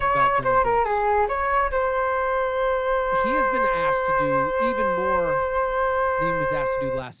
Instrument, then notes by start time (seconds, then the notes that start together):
flute
0.00 C#5
0.44 C5
0.63 A#4
0.84 G#4
1.28 C#5
1.71 C5